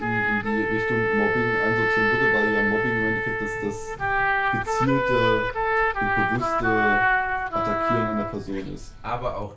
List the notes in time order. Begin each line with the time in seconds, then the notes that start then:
0.00 G#4
0.44 A4
3.98 G4
4.66 A4
4.86 B4
5.54 A4
5.94 G4
6.40 E4
6.62 F#4
7.50 E4